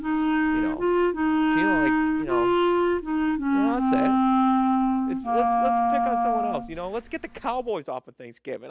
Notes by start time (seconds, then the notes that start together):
0.00 D#4
0.77 F4
1.13 D#4
2.26 F4
3.02 D#4
3.37 C#4
3.74 C4
5.22 A#3